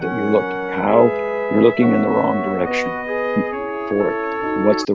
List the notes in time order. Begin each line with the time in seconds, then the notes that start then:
0.00 F#3 C#4 A#4 F#5
0.87 G#3 G#4 B4 E5
1.77 A#3 F#4 C#5
2.64 B3 B4 D#5
3.06 G#4
3.52 C#4 E4 C#5
3.98 A4
4.41 D#4 F#4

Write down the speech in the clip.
that you're looking, how you're looking in the wrong direction for it and what's the